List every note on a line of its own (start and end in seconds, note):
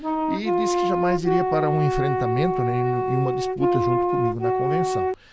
0.00 0.39 D#4
0.40 1.19 F4
1.20 3.55 F#4
3.55 4.34 F4
4.35 5.14 F#4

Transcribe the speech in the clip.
e disse que jamais iria para um enfrentamento né, em uma disputa junto comigo na convenção.